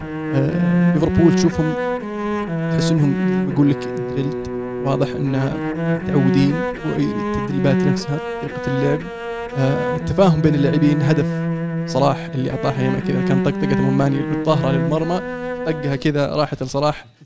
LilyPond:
\new Staff \with { instrumentName = "cello" } { \time 4/4 \tempo 4 = 120 dis4 f4 fis4 b4 | gis4 e4 fis4 b,4~ | b,2~ b,8 cis8 dis8 e8 | fis4 b8 ais8 gis4 fis4 |
ais4 b4 ais4 b4 | e1~ | e4 a8 g8 fis4 g4 | dis4 e4 b2 | }